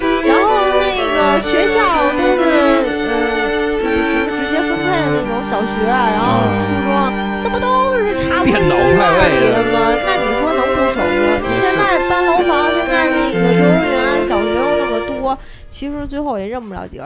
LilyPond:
<<
  \new Staff \with { instrumentName = "violin" } { \time 4/4 \tempo 4 = 126 b'8 cis''8 d''4 e''4 fis''4 | g''8 fis''8 e''4 fis''2 | g''4 fis''2 g''4~ | g''1~ |
g''2 a''4 g''4 | f''2 e''4 f''4 | g''4 a''4 g''2 | f''2 d''2 | }
  \new Staff \with { instrumentName = "violin" } { \time 4/4 g'8 a'8 b'4 cis''4 d''8 cis''8 | b'4. a'2~ a'8~ | a'2. ais'4~ | ais'1~ |
ais'4 c''2. | d''2 c''4 b'4 | c''2 d''4 c''8 ais'8 | a'4 c''4 ais'2 | }
  \new Staff \with { instrumentName = "viola" } { \time 4/4 e'4 fis'4 g'4 a'4 | d'4 e'4 d'2 | e'4 d'2.~ | d'1~ |
d'4 e'4 f'4 g'4 | a'4 g'2 f'4 | g'4 f'2 e'4 | c'4 f'2. | }
  \new Staff \with { instrumentName = "cello" } { \time 4/4 e'4 b4 a8 g8 d'4 | b4 cis'4 d'2 | cis'4 d'4 d4 g4~ | g1~ |
g4 c'4 f'4 e'4 | d'4 b4 c'4 d'4 | e'4 f'4 ais4 c'4 | f4 a4 ais2 | }
>>